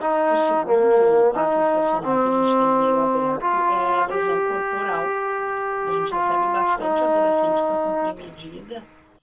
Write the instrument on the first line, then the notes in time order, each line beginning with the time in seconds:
trombone
0.00 D#4
0.66 A#3
1.34 D#4
2.03 C4
3.40 F4
4.10 G4
6.11 F4
6.79 D#4